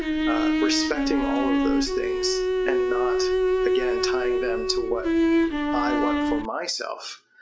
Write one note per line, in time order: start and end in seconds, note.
0.00 0.92 D#4
0.94 1.85 C#4
1.86 5.04 F#4
5.04 5.50 E4
5.50 6.42 D4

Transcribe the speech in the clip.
uh, respecting all of those things, and not again tying them to what I want for myself